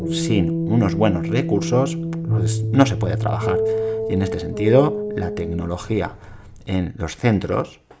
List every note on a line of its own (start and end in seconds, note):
0.00 2.26 E3
2.26 3.40 A2
3.40 4.52 A3
4.52 5.65 G#3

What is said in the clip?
Sin unos buenos recursos, pues no se puede trabajar. Y en este sentido, la tecnología en los centros,